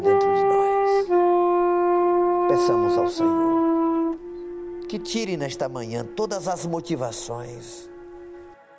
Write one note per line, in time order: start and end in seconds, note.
0.00 1.03 G4
1.04 3.11 F4
3.13 4.14 E4
4.14 8.54 F4